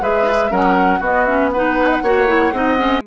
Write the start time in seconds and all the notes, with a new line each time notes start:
0.00 G#3 G#4 B4 E5
0.50 F#3 C#4 A#4 F#5
0.99 B3 F#4 D#5
1.24 C#4 E5
1.51 D#4 B4 F#5
2.02 A#3 F#4 C#5
2.26 E4
2.52 C4 D#4 D#5
2.77 C#4